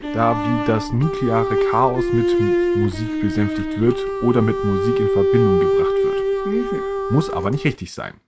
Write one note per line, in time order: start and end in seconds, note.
0.02 0.99 D4
1.01 1.94 G4
1.94 2.91 F4
2.93 3.86 D#4
3.86 7.73 G4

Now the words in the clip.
Da wie das nukleare Chaos mit Musik besänftigt wird oder mit Musik in Verbindung gebracht wird. Muss aber nicht richtig sein.